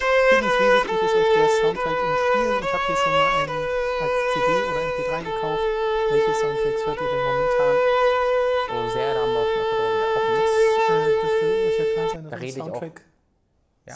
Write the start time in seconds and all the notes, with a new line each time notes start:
0.00 C5
0.41 B4
0.87 A4
1.75 B4
2.61 C#5
3.47 B4
5.24 A4
6.96 B4
8.68 A4